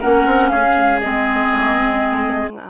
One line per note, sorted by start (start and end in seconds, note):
0.00 0.26 A#3
0.00 1.00 C#4
0.00 0.50 A#4
0.00 0.49 F#5
0.26 0.51 C4
0.49 1.01 C#4
0.49 2.50 G#4
0.49 0.99 F5
1.00 2.50 G#3
1.00 2.50 C4
1.00 2.50 D#5